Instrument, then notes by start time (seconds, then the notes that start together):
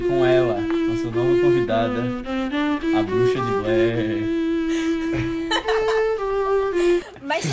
viola
0.00 F4
0.55 E4
1.13 F4
1.67 B3
2.24 C4
2.51 D4
2.82 E4
3.07 F#4
3.36 G4
3.65 F4
3.93 E4
5.64 A4
6.17 G4
6.72 F4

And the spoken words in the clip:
com ela, nossa nova convidada, a bruxa de Blair. Mas,